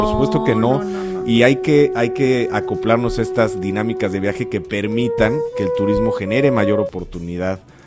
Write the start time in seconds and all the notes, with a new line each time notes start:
0.00 F#4
4.83 A#4
5.51 B4
6.23 C#5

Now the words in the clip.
por supuesto que no. no, no, no. Y hay que, hay que acoplarnos a estas dinámicas de viaje que permitan que el turismo genere mayor oportunidad